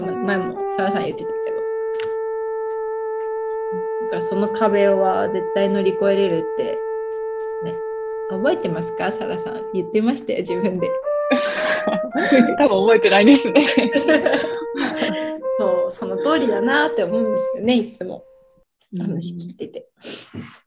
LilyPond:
\new Staff \with { instrumentName = "horn" } { \time 4/4 \tempo 4 = 109 fis'4 g'4 a'2~ | a'1~ | a'1~ | a'1~ |
a'2. ais'8 c''8 | d''4 dis''4 f''4 ais'4~ | ais'2. dis'4 | c''4 ais'2 c''4 | }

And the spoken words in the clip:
もん前もサラさん言ってたけどだからその壁は絶対乗り越えれるってね覚えてますか？サラさん言ってましたよ自分で多分覚えてないですね。そうその通りだなって思うんですよねいつも話聞いてて。